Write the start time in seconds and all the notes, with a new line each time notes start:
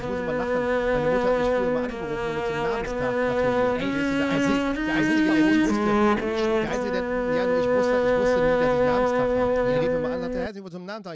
0.00 B3
1.89 A#3
2.85 B3
3.80 C#4
4.75 D#4
5.69 G#3
6.19 A3
6.67 B3